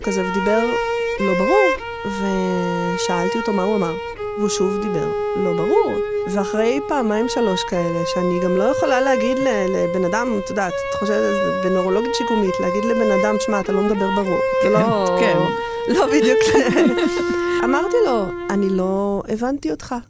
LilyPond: \new Staff \with { instrumentName = "violin" } { \time 4/4 \tempo 4 = 101 ais'2 c''4 ais'4~ | ais'2. gis'4~ | gis'1 | ais'4 c''2.~ |
c''2 cis''2 | ais'4 c''2 gis'8 ais'8 | c''4 ais'2 a'4 | f'1 | }